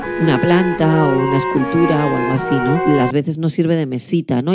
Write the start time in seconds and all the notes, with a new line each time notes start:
0.00 G#3 F4 B4 G#5
0.78 F#3 F#4 A#4 A#5
1.18 C5
1.56 A#3 C#4 C#5 G#5
1.97 D#4 C5
2.14 F4
2.35 D#3 F#4 A#4 F#5
2.75 C5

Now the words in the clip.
una planta o una escultura o algo así, ¿no? Las veces no sirve de mesita, ¿no?